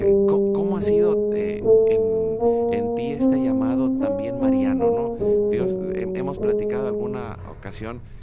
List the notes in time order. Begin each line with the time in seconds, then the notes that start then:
0.00 G3
0.80 G#3
1.64 A3
2.39 A#3
3.19 C4
4.00 C#4
4.39 C4
4.79 A#3
5.20 G#3
5.56 F#3
6.40 G#3